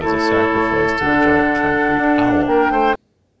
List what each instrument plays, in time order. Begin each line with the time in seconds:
0.00 bassoon A3, clarinet E4, oboe A4, flute C#5
0.49 bassoon A2
0.98 bassoon D3, clarinet D4, flute F#5
1.97 bassoon D4
2.46 bassoon A#3, oboe A#4, flute G5
2.70 bassoon A3, oboe C5